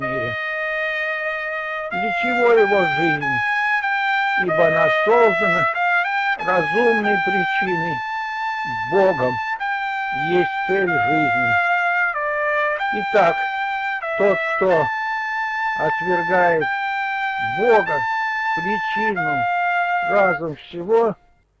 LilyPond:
\new Staff \with { instrumentName = "trumpet" } { \time 4/4 \tempo 4 = 94 dis''2. f''4 | g''4 gis''4 g''4 dis''4 | e''4 f''8 g''8 gis''4 g''4 | a''2. g''4~ |
g''4 f''2 d''4 | g''2 e''4 a''4~ | a''2 g''2 | a''2 f''2 | }